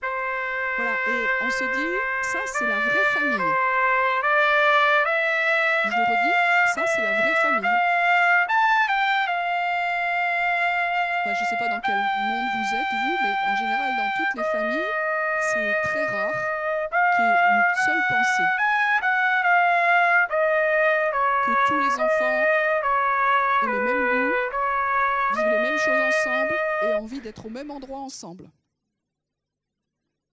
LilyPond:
\new Staff \with { instrumentName = "trumpet" } { \time 4/4 \tempo 4 = 71 c''2. d''4 | c''4 d''4 e''4 f''4 | e''4 f''4 a''8 g''8 f''4~ | f''2 g''2~ |
g''4 dis''2. | f''4 fis''4 gis''8 fis''8 f''4 | dis''4 cis''4 dis''4 cis''4 | b'4 cis''4 dis''2 | }